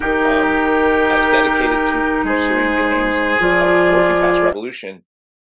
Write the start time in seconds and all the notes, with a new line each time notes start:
0.00 D#3 D#4 G4 A#4
2.23 G#3 G#4 C5
3.39 F3 F4 D5